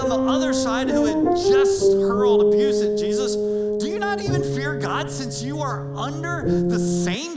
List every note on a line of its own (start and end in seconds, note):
0.00 0.89 C4
0.89 1.06 D4
1.06 1.24 D#4
1.25 1.43 F4
1.43 1.79 G4
1.80 2.12 G3
2.12 4.26 G#3
4.27 6.41 C#3
6.44 7.15 F3